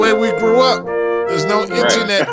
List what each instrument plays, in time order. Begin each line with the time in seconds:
0.00 tuba A3, trombone C4, horn C5, trumpet F5
0.20 trombone A#3
0.40 tuba F3, trombone C4, horn A4
0.83 tuba A#3, trombone A#3, horn F4, trumpet D5
1.25 tuba G3, horn G4, trumpet E5
1.68 tuba F3, trombone C4, horn A4, trumpet F5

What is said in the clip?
way we grew up. There's no internet